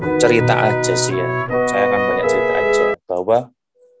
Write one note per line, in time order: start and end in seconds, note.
0.00 0.39 D#3
0.00 0.37 B3
0.00 1.47 F#4
0.00 1.10 B4
0.37 1.49 B2
0.37 1.11 D#4
1.10 1.48 E4
1.10 1.47 C#5
1.47 2.21 B3
1.47 2.21 F#4
1.47 2.94 B4
1.47 2.22 D#5
2.21 2.58 A#3
2.21 2.94 G#4
2.21 2.94 E5
2.59 2.94 G#3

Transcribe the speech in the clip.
cerita aja sih ya. Saya akan banyak cerita aja bahwa